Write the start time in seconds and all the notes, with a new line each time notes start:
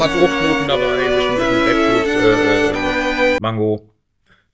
0.00 A#3 C#4 C#5 F#5
0.68 B3 F#4 B4 D5
1.36 C#4 E4 E5
1.70 A4
2.05 D4 F#5
2.73 B3 B4 G5